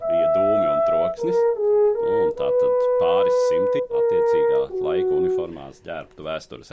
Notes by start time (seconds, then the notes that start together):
0.00 E5
1.18 A#4
1.55 G#4
1.94 A#4
2.36 B4
3.89 A#4
4.69 F#4